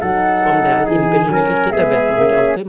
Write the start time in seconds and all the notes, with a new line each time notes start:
0.00 F#3 D#4 A4 F#5
0.85 E3 G#4 G#5
1.28 F#3 C#4 A#4
1.70 G#3 B3 G#4 E5
2.16 A#3 C#4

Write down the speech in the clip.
så om det er innbilning eller ikke, det vet man ikke alltid.